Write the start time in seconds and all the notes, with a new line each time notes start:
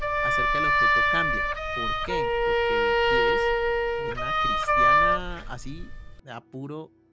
0.00 D5
1.55 D#5
2.08 A#4
4.16 D#5
4.66 D5